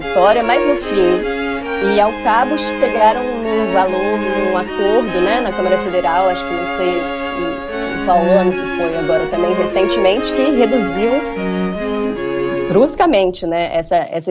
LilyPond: <<
  \new Staff \with { instrumentName = "violin" } { \time 4/4 \tempo 4 = 148 f''8 dis''8 cis''4 dis''4 f''4 | g''4 gis''2.~ | gis''8 ais''16 b''16 ais''8 gis''2 ais''8~ | ais''8 gis''4 fis''4 f''4.~ |
f''2. fis''4 | a''4 gis''4 fis''4 dis''4 | cis''4 dis''4 f''2 | dis''2 cis''2 | }
  \new Staff \with { instrumentName = "violin" } { \time 4/4 gis'4 ais'4 gis'2 | ais'4 c''2.~ | c''8 cis''4 c''2 dis''8~ | dis''4. c''4 cis''4.~ |
cis''1~ | cis''2. c''4 | ais'4 gis'2 ais'4~ | ais'4 gis'2. | }
  \new Staff \with { instrumentName = "viola" } { \time 4/4 cis'8 dis'8 f'4 dis'4 cis'4~ | cis'4 dis'2.~ | dis'8 cis'4 dis'2 fis'8~ | fis'8 dis'4 gis'2~ gis'8~ |
gis'2. cis'4 | fis'4. f'8 fis'4 gis'8 fis'8 | f'4 dis'4 cis'2~ | cis'4 c'4 f'2 | }
  \new Staff \with { instrumentName = "cello" } { \time 4/4 cis'8 c'8 ais4 c'4 cis'4 | ais4 gis2.~ | gis8 a4 gis2 dis'8~ | dis'8 c'4 gis4 cis'4.~ |
cis'2. a8 gis8 | fis4 cis'4 ais4 gis4 | ais4 c'4 cis'4 ais4 | fis4 gis4 cis2 | }
>>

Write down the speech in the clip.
história, mas no fim e ao cabo chegaram num valor, num acordo, né, na Câmara Federal, acho que não sei em, qual ano que foi agora também recentemente, que reduziu bruscamente, né, essa, essa